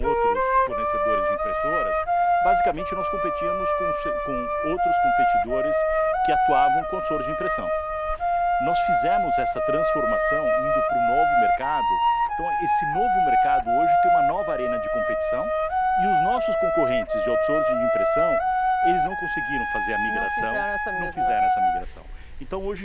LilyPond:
\new Staff \with { instrumentName = "flute" } { \time 4/4 \tempo 4 = 88 ais'8 c''8 d''4 dis''4 f''4 | d''2. f''4 | dis''4 fis''4 dis''2 | f''2 dis''2 |
f''4 ais''4 gis''4 fis''4 | f''4 dis''2 fis''4 | e''4 dis''4 e''4 fis''4 | gis''2. fis''4 | }